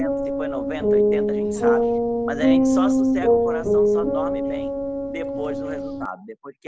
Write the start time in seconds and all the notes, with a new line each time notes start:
0.00 C#4
0.80 G#3
1.60 A#3
2.40 C4
3.23 A#3
3.64 G#3
4.03 C#4